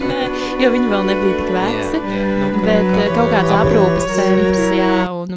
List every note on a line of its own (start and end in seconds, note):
0.00 1.01 B3
0.00 3.04 D4
0.00 2.03 F#4
0.00 3.04 B4
1.01 2.02 A3
2.02 2.53 G3
2.02 4.07 B4
2.53 3.04 F#3
3.04 4.06 E3
3.04 4.08 G4
3.04 5.07 C#5
4.06 5.07 F#3
4.06 4.57 F#4
4.06 5.07 A#4
4.57 5.07 E4